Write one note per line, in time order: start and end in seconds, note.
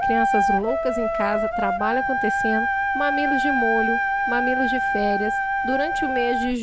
0.00 0.59 G5
0.62 1.51 E5
1.51 1.78 F5
1.78 6.53 G5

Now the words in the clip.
crianças loucas em casa, trabalho acontecendo, mamilos de molho, Mamilos de Férias. Durante o mês de